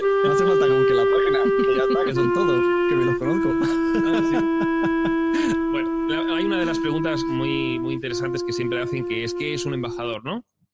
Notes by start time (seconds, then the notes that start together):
0.00 G4
2.12 F4
3.20 E4
8.01 F4